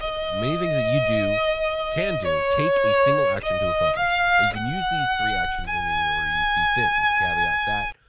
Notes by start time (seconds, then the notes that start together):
0.00 D#5
2.24 C#5
3.43 D#5
3.96 F5
4.54 F#5
5.66 G#5